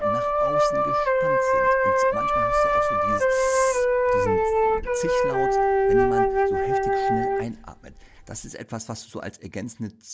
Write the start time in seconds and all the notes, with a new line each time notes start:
0.00 D5
1.05 C5
2.12 D5
3.19 C5
3.73 B4
4.25 A4
4.85 B4
5.32 G4